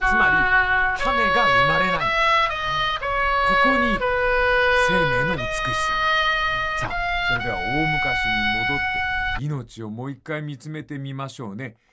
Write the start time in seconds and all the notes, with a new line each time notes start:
0.00 F#4
0.99 C#5
1.99 E5
2.49 D#5
3.01 C#5
4.00 B4
5.37 D#5
6.89 F5
7.39 F#5